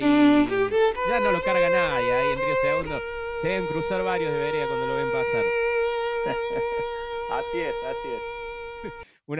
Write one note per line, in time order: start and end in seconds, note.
0.00 0.48 D4
0.48 0.70 G4
0.70 0.94 A4
0.95 1.42 B4
1.42 1.88 C5
1.88 2.36 B4
2.36 2.84 C5
2.85 9.03 A#4